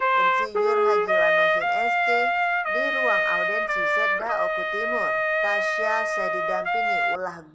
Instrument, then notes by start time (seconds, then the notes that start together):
trumpet
0.00 C5
0.54 G#4
1.07 D#5
1.60 F5
2.65 D#5
3.67 D5
4.28 D#5
6.65 F5